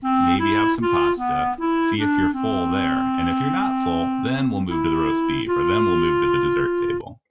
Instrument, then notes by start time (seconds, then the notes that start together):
clarinet
0.02 C4
0.38 E4
0.79 F4
1.17 B3
1.58 E4
1.97 D4
2.32 C4
4.68 E4
5.45 F4